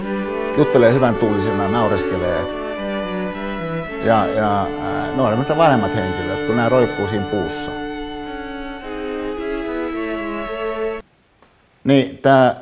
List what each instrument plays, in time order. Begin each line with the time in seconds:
0.00 cello G3, viola D4, violin G4 B4
0.26 cello A3
0.57 cello B3
0.85 cello C4
1.11 cello D4, violin F#4 A4
1.92 cello C#4
2.19 cello B3, violin D5
2.51 cello A3
2.76 cello G3, violin B4
3.03 cello F#3
3.31 cello G3, violin E5
3.58 cello E3
3.86 cello A3, viola C#4, violin A4
4.40 cello D3, viola D4, violin F#5
8.26 cello C#4
8.81 cello C4, viola D#4, violin G#4
9.36 cello C#4, viola E4, violin E5
9.66 cello B3
9.92 cello A3, violin C#5
10.19 cello G#3
10.47 cello A3, viola A4